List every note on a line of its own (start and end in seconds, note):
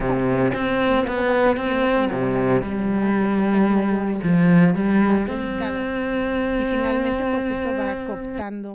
0.00 0.51 C3
0.54 1.06 C4
1.07 1.56 B3
1.56 2.09 C4
2.11 2.62 C3
2.62 4.20 G3
4.23 4.75 F3
4.75 5.27 G3
5.27 8.41 C4